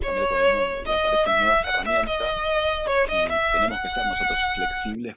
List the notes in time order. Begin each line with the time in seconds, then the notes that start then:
0.02 C#5
0.85 D#5
1.25 E5
1.64 F#5
1.85 E5
2.06 D#5
2.86 C#5
3.08 D#5
3.29 E5
3.70 F#5